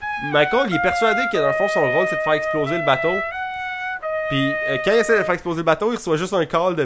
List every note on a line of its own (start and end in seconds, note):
0.00 0.32 G#5
0.32 0.65 F#5
0.70 1.34 F5
1.34 2.65 D#5
2.65 3.31 E5
3.31 3.98 F#5
4.02 5.35 D#5